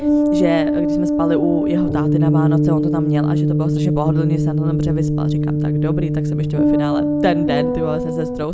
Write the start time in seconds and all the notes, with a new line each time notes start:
0.00 D4
1.88 D3
6.55 D4
7.47 B3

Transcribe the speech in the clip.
že když jsme spali u jeho táty na Vánoce, on to tam měl a že to bylo strašně pohodlný, že jsem to tam dobře vyspal. Říkám, tak dobrý, tak jsem ještě ve finále ten den, ty vole, se sestrou.